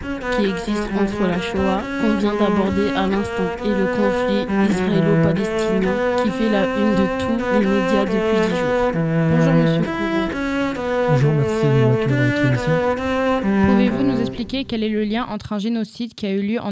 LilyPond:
\new Staff \with { instrumentName = "cello" } { \time 4/4 \tempo 4 = 134 cis'8 b8 ais8 gis8 g8 gis8 ais8 c'8 | cis'4 gis4 cis'4 ais4 | b2 g8 fis8 e4 | a4 b4 c'2~ |
c'8 b8 c'4 a4 b4 | e2 e'4 cis'4 | b4 a2 d'4 | b4 c'4 g4 c4 | }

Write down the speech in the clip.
qui existe entre la Shoah qu'on vient d'aborder à l'instant et le conflit israélo-palestinien qui fait la une de tous les médias depuis dix jours. Bonjour Monsieur Gouraud. Bonjour, merci de m'accueillir dans votre émission. Pouvez-vous nous expliquer quel est le lien entre un génocide qui a eu lieu en